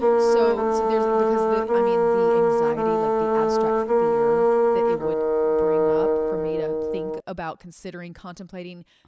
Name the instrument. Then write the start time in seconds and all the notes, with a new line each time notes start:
bassoon
0.00 A#3
0.55 A3
1.67 A#3
2.75 A3
3.86 A#3
4.99 D#3